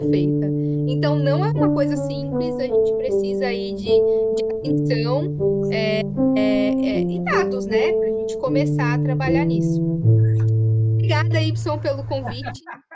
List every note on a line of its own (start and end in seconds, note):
0.00 1.54 D3
1.57 1.94 D4
1.94 2.31 C#4
2.31 2.69 B3
2.69 3.07 A3
3.07 3.84 G3
3.86 4.63 A3
4.63 5.38 D3
5.38 6.15 G3
6.16 6.93 C4
6.93 7.30 F3
7.30 7.69 G3
7.69 8.46 A3
8.46 9.23 D3
9.26 10.02 E3
10.02 11.56 A2